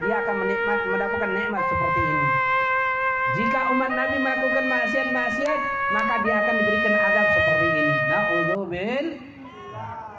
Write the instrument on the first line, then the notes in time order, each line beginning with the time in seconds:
trumpet
0.01 A#4
1.56 C5
3.89 D#5
5.45 C#5
6.23 D#5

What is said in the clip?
dia akan menikmat, mendapatkan nikmat seperti ini. Jika umat Nabi melakukan maksiat-maksiat, maka dia akan diberikan azab seperti ini. Nauzubil.